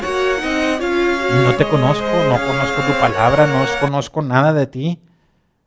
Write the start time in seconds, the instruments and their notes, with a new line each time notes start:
0.00 cello A#3, viola F#4, violin C#5 F#5
0.37 cello C4, viola D#4, violin D#5
0.79 cello C#4, viola F4, violin C#5 F5
1.19 viola F#4
1.56 cello G#3, viola G#4, violin D#5
1.98 violin C5
2.33 cello C#4, violin C#5 F5
2.73 cello C4
3.13 cello A#3, viola A#4, violin F#5